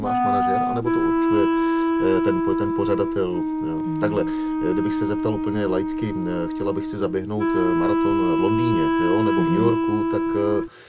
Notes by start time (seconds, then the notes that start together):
0.00 B3
0.81 E4
3.27 D#4
7.37 E4